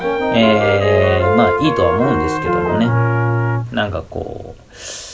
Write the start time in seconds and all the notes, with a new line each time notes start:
0.00 A#3 C#4 A#4 G5
0.18 C4 D#4
0.41 C#4 F4 G#4 F5
0.59 G4 A#4
0.79 G#3 G#4 C5 D#5
1.02 F#4
1.19 A3 F4 F5
1.62 A#3 A#4 C#5
1.99 D#3 F#4 C5
2.42 F3 F4 A4
2.67 D#4
2.81 A#2 C#4 F4 A#4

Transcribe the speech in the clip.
えー、まあいいとは思うんですけどもね。なんかこ